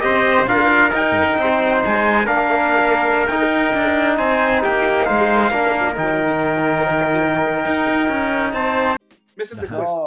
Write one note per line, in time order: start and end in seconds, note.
0.00 0.47 C4
0.00 0.46 G4
0.00 0.49 C5
0.00 0.45 D#5
0.46 0.92 D4
0.46 0.90 F4
0.46 1.38 A#4
0.46 0.92 F5
0.90 2.25 D#4
0.90 1.38 D#4
0.90 1.84 G5
1.38 1.83 C4
1.38 2.25 C5
1.84 2.27 G#3
1.84 2.26 G#5
2.25 3.28 A#3
2.25 3.27 D4
2.25 4.15 A#4
2.25 3.27 F5
3.27 3.74 D#4
3.27 5.51 D#4
3.27 4.16 G5
3.74 4.18 D4
4.17 4.63 C4
4.17 4.62 C5
4.17 4.61 G#5
4.62 5.09 A#3
4.62 5.06 G4
4.62 5.04 G5
5.04 5.51 G#3
5.04 5.50 C5
5.04 5.94 F5
5.50 5.96 A#3
5.50 5.95 D4
5.50 8.53 A#4
5.95 7.65 D#3
5.95 8.97 D#4
5.95 8.53 G5
7.65 8.08 D#4
8.08 8.53 C#4
8.53 8.97 C4
8.53 8.97 C5
8.53 8.97 A5